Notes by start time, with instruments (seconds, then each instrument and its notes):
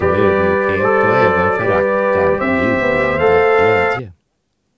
0.00 tuba G3, trombone G4, horn B4, trumpet D5
0.77 trombone A4, horn C5
1.20 tuba F#3
1.58 tuba G3, trombone G4, horn B4
2.38 tuba C4, horn C5, trumpet E5
2.80 tuba B3
3.19 tuba A3, trombone A4, trumpet F5